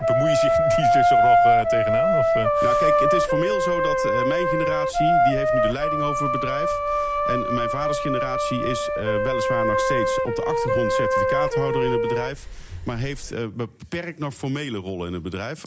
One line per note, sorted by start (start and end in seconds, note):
0.00 0.80 E5
0.80 1.63 F5
1.63 2.44 E5
2.44 3.26 D5
3.27 4.92 C5
4.92 5.29 F5
5.29 5.70 D#5
5.78 9.04 D5
9.04 10.26 C5
10.26 10.67 A#4
10.67 11.49 C5
11.50 12.32 A#4